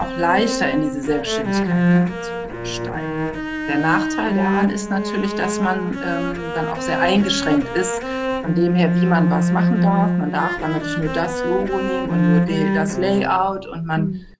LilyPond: \new Staff \with { instrumentName = "cello" } { \time 4/4 \tempo 4 = 144 c'2~ c'8 ais8 a8 g8 | f4 ais4 ais,4 dis4 | dis'2~ dis'16 g4 gis8.~ | gis2~ gis16 cis'4 ais8.~ |
ais16 c'4 cis'4 ais4 c'8.~ | c'16 f2.~ f8.~ | f4 f'8 e'8 d'8 c'8 b4 | c'4 f4 g4 c4 | }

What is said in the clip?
auch leichter, in diese Selbstständigkeit einzusteigen. Der Nachteil daran ist natürlich, dass man ähm, dann auch sehr eingeschränkt ist, von dem her, wie man was machen darf. Man darf dann natürlich nur das Logo nehmen und nur die, das Layout und man, mhm.